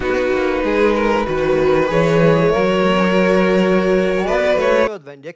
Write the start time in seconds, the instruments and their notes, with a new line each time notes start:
0.00 cello B3, viola D#4, violin F#4 B4
0.32 cello A#3
0.63 cello G#3, violin G#4
0.94 violin A#4
1.26 cello D#3, viola F#4, violin B4
1.87 cello E3, viola G#4, violin C#5
2.51 cello F#3, viola F#4, violin A#4
4.26 cello B3, violin B4 D5
4.56 cello A3, violin C#5